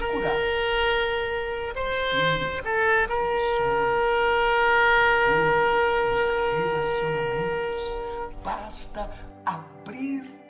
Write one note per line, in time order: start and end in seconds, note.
0.00 1.74 A#4
1.75 2.62 C5
2.64 3.08 A4
3.09 8.30 A#4